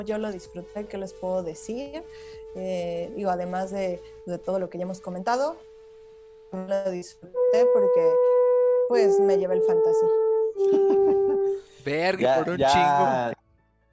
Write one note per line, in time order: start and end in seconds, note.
0.00 7.30 A4
7.34 8.92 B4
8.92 9.46 G4
9.48 10.55 A4
10.55 11.63 G4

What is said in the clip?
yo lo disfruté, ¿qué les puedo decir? Eh, digo, además de, de todo lo que ya hemos comentado, lo disfruté porque pues me llevé el fantasy. Verga, por un chingo.